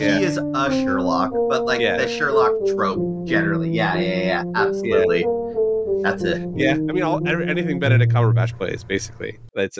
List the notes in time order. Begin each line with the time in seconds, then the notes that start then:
0.00 D4
0.67 C4
1.31 A#3
2.29 A3
2.59 G3
2.95 F3
3.26 E3
3.92 F3
4.56 G3
4.90 A3
5.22 A#3
5.53 A3
5.85 G3
6.20 F3
6.54 D#3
7.19 F3
7.84 A#2